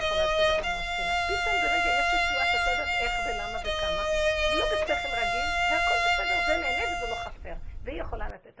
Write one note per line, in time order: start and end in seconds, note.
0.00 0.61 D#5
0.63 3.64 F5
3.64 4.85 D#5
4.87 7.29 F5